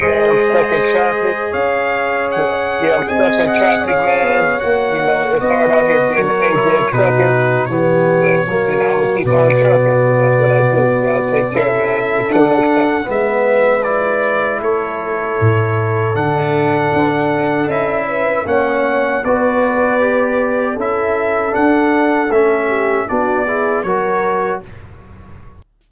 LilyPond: <<
  \new Staff \with { instrumentName = "trumpet" } { \time 4/4 \tempo 4 = 78 dis''2 f''4 fis''4 | gis''8 fis''8 f''4 fis''4 dis''4 | cis''4 b'4 cis''2 | d''2. e''4 |
fis''4 e''4 d''4 cis''4~ | cis''4 fis''2 e''4 | fis''4 d''2 e''4 | fis''4 e''4 d''4 cis''4 | }
  \new Staff \with { instrumentName = "horn" } { \time 4/4 c''2 cis''2 | dis''4 cis''2 b'4 | ais'4 fis'4 g'4 fis'4~ | fis'2. a'4~ |
a'4 b'2 a'4~ | a'2.~ a'8 b'8 | cis''4 b'2 a'4~ | a'4. g'8 fis'8 gis'8 ais'4 | }
  \new Staff \with { instrumentName = "trombone" } { \time 4/4 gis'1~ | gis'2 fis'2~ | fis'8 e'8 dis'4 b4 ais4 | b2. e'4 |
d'4 b4 e'2~ | e'4 d'2 e'4 | cis'4 fis'4 g'4 e'4 | d'4 cis'4 d'8 e'8 fis'4 | }
  \new Staff \with { instrumentName = "tuba" } { \time 4/4 gis2 cis'2 | c'4 cis'8 b8 ais4 b4 | fis4 b,4 e4 fis4 | b,2 b4 cis'4 |
d'4 gis2 a4 | a,4 d4 d'4 cis'4 | ais4 b2 cis'4 | d'4 a4 b4 fis4 | }
>>